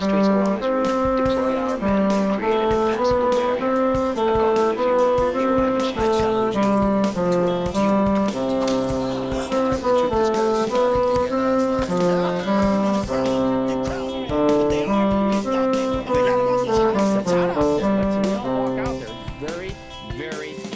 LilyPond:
\new Staff \with { instrumentName = "bassoon" } { \time 4/4 \tempo 4 = 101 g4 c'2 g4 | a4 b4 c'4 a4 | b4 c'4 a4 g4 | f4 g4 c2 |
c'8 b8 a4 b4 c'4 | f4 g4 c2 | d4 g4 c'4 b4 | a8 g8 f8 d8 g4 c4 | }